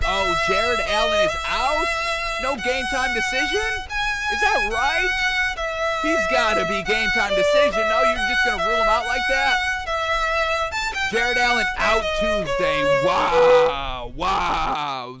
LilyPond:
\new Staff \with { instrumentName = "violin" } { \time 4/4 \tempo 4 = 140 e''2 dis''4 e''4~ | e''2 fis''2~ | fis''4 gis''2 fis''4~ | fis''4 e''2. |
fis''4 d''4 e''4 fis''4 | e''4 fis''2 e''4~ | e''4 a''8 g''8 fis''4. e''8 | dis''4 cis''2 b'4 | }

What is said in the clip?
Oh, Jarrett Allen is out? No game time decision? Is that right? He's got to be game time decision. No, you're just going to rule him out like that? Jarrett Allen out Tuesday. Wow. Wow.